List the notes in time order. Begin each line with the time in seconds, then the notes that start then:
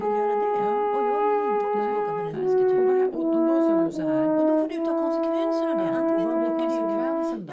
0.00 G#4
2.34 F#4
3.13 E4
3.93 D#4
4.68 E4